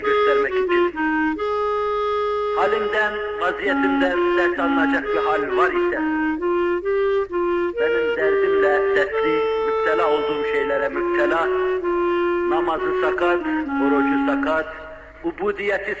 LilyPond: \new Staff \with { instrumentName = "clarinet" } { \time 4/4 \tempo 4 = 132 gis'4 fis'8 f'8 dis'4 gis'4~ | gis'1 | cis'4 f'4 cis'4 gis'4 | fis'8 f'8 dis'4 f'4 g'4 |
f'4 ais'4 g'2 | a'1 | f'4 fis'4 f'2 | fis'4 f'8 dis'8 cis'2 | }